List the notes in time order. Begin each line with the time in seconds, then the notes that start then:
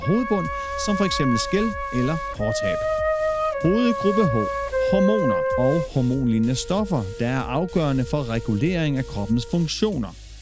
0.00 C#5
2.38 D#5
3.52 C#5
4.71 C5
5.87 A#4